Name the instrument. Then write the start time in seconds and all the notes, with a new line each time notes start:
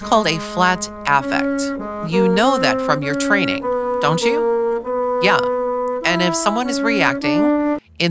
bassoon
0.00 G#3
1.18 C#4
1.78 G#3
2.11 A#3
2.40 C4
3.00 C#4
3.61 B3
4.20 A#3
4.83 B3
6.01 E4
6.62 C#4
7.21 D4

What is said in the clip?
called a flat affect. You know that from your training, don't you? Yeah. And if someone is reacting in